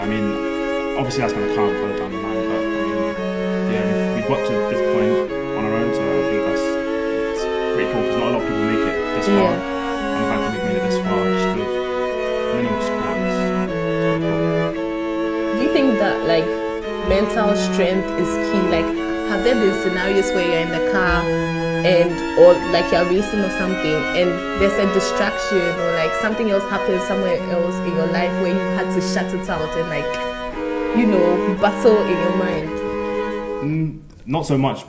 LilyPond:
<<
  \new Staff \with { instrumentName = "violin" } { \time 4/4 \tempo 4 = 57 cis''4 gis'4 cis''4 dis''4~ | dis''4 cis''2 dis''4 | e''4 fis''4. e''8 dis''4 | e''4 cis''8 d''8 cis''2 |
dis''4 e''4 fis''2 | gis''4 a''4 gis''8 fis''8 e''4 | fis''8 e''8 dis''4 cis''2 | dis''4 b'4 cis''4 b'4 | }
  \new Staff \with { instrumentName = "violin" } { \time 4/4 gis'2 cis''2 | c''4 gis'4. a'4 gis'8~ | gis'4 cis''4 b'8 ais'8 b'4~ | b'4 a'8 gis'8 a'2~ |
a'4 b'4 cis''4 b'4~ | b'4 ais'8 cis''8 dis''4 cis''4~ | cis''4 b'4 ais'2 | b'4 dis'4 ais'4 gis'4 | }
  \new Staff \with { instrumentName = "viola" } { \time 4/4 e'4 dis'4 e'4 a'4 | gis'8 fis'8 e'2 fis'4 | e'8 dis'8 cis'4 fis'2 | b4 e'2. |
fis'4 e'2 dis'4 | e'2 dis'4 gis'4 | fis'1~ | fis'4 gis'4 dis'2 | }
  \new Staff \with { instrumentName = "cello" } { \time 4/4 cis'4 b4 a8 gis8 fis4 | gis4 cis4 cis'4 c'4 | cis'8 b8 ais8 gis8 fis4 b8 a8 | gis8 fis8 e4 a2 |
gis8 fis8 gis4 a4 b4 | e4 cis'4 c'4 cis'8 b8 | ais4 b4 fis2 | b4 ais8 gis8 g4 gis4 | }
>>